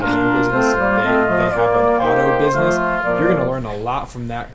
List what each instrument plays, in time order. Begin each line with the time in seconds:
0.00 bassoon A#2, clarinet D4, oboe F4, flute A#4
0.50 bassoon A3, clarinet C4, flute C5
0.78 bassoon G3, clarinet A#3
1.02 bassoon A3, clarinet C4, flute D#5
1.25 bassoon F3, clarinet A3
1.52 clarinet A#3, bassoon A#3, flute D5
1.99 bassoon D#3, oboe G4, flute C5
2.52 bassoon F3, clarinet A3, oboe F4
3.02 bassoon A#2, clarinet F3, flute D5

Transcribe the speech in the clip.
on demand business and they, they have an auto business, you're going to learn a lot from that